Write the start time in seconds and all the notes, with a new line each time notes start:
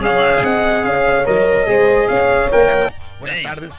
0.00 C#4 G#4 C#5 F5
0.42 C4 D#5 F#5
0.83 C#4 C#5 F5
1.25 F#3 A#4 D#5
1.66 G#3 G#4 C5
2.07 C#4 C#5 F5
2.51 A#3 A#4 G5